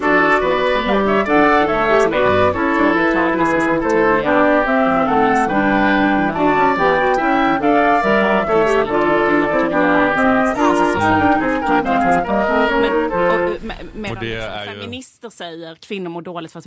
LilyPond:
<<
  \new Staff \with { instrumentName = "flute" } { \time 4/4 \tempo 4 = 142 d''2~ d''8 e''8 fis''4 | e''4 d''4 cis''4 b'4~ | b'4 c''4 d''4 e''4 | fis''4 g''2 a''4 |
g''2 f''4 e''4~ | e''4 d''2. | dis''4 ais''4 g''4 gis''8 g''8 | f''4 dis''4 cis''4 c''4 | }
  \new Staff \with { instrumentName = "oboe" } { \time 4/4 a'4 b'4. cis''8 d''4 | cis''4 b'4 a'2 | gis'4 a'4 g'2 | a'4 b'2 d''4~ |
d''4 e''4 d''2 | cis''4 a'2 g'4~ | g'4 ais'2 gis'8 ais'8 | c''8 gis'8 ais'2 a'4 | }
  \new Staff \with { instrumentName = "clarinet" } { \time 4/4 fis'2 g'4 a'4~ | a'8 g'8 fis'4 e'2~ | e'2 d'4 c'4~ | c'4 d'2 fis'4 |
g'8 fis'8 e'4 a'4 ais'4 | a'8 g'8 f'4. e'8 d'4 | c'4 f'4 dis'4. d'8 | c'4 ais8 c'8 cis'8 dis'8 f'4 | }
  \new Staff \with { instrumentName = "bassoon" } { \time 4/4 d'4 b4 g4 d'4 | a4 b4 cis'8 d'8 e'4 | e4 a4 b4 c'4 | a4 g2 d'8 cis'8 |
b4 cis'4 d'4 g4 | a4 d4 d'8 c'8 b4 | c'4 d'4 dis'8 d'8 c'8 ais8 | gis8 f8 g8 a8 ais4 f4 | }
>>